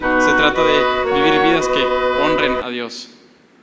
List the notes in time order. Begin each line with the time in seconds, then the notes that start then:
0.00 B2 D#4 F#4 B4
0.51 B3 F#4 B4 D#5
1.03 A#3 C#5 F#5
1.57 B3 B4 D#5